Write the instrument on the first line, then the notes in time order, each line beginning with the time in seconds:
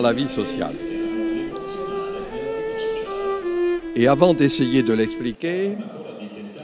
viola
0.01 C4
0.79 E4
1.51 G4
2.30 A4
3.06 G4
3.42 F4
3.80 E4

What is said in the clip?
la vie sociale. Et avant d'essayer de l'expliquer,